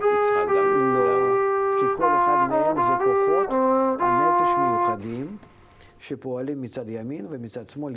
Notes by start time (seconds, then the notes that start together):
0.00 G#4
0.47 G4
2.00 F4
2.50 D#4
2.76 F4
2.99 G4
3.48 C4
3.99 F4